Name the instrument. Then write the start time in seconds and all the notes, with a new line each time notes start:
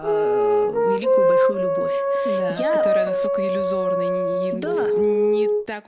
horn
0.03 G#4
0.73 A#4
1.02 C5
1.52 C#5
2.56 D#5
3.06 C#5
4.62 G#4